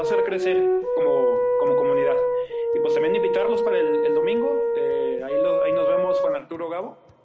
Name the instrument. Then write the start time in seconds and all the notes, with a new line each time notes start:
horn
0.00 A#4
0.27 F#4
0.82 B4
2.49 A#4
5.27 C#5